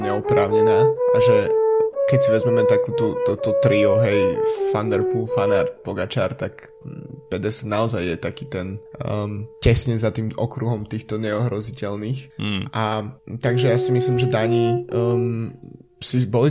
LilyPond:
\new Staff \with { instrumentName = "horn" } { \time 4/4 \tempo 4 = 125 fis'8 gis'8 a'4 b'4 a'4 | cis''4 b'4 ais'8 b'8 cis''4~ | cis''8 b'8 a'8 g'8 fis'4 b'4 | a'1~ |
a'1~ | a'1~ | a'1 | fis'2 f'4 fis'4 | }